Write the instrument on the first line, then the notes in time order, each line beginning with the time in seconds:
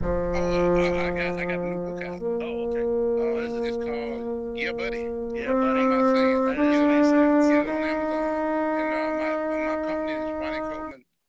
bassoon
0.01 F3
2.18 A#3
5.45 C4
6.56 D4
7.65 D#4